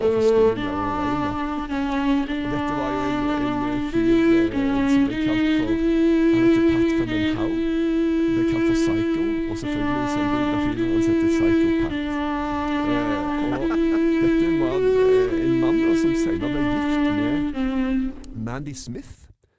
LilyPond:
\new Staff \with { instrumentName = "viola" } { \time 4/4 \tempo 4 = 106 a4 d'2 cis'4 | d'2. e'4 | cis'4 dis'4 e'2~ | e'8 dis'8 e'2.~ |
e'4 d'2 e'4~ | e'4 d'2. | e'2 fis'4 e'4~ | e'4 d'2 c'4 | }